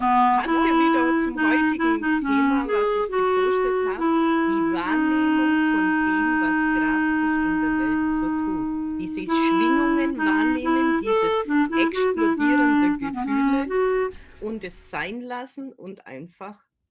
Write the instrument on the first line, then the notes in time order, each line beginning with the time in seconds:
clarinet
0.00 B3
0.44 E4
1.34 D#4
1.76 E4
1.99 D#4
2.21 C#4
2.65 G#4
3.09 F#4
3.96 E4
4.83 D#4
9.26 E4
10.15 D#4
10.62 E4
11.03 A4
11.45 D4
11.69 E4
11.92 F#4
12.13 E4
12.35 D4
12.98 C#4
13.13 B3
13.24 C#4
13.66 F#4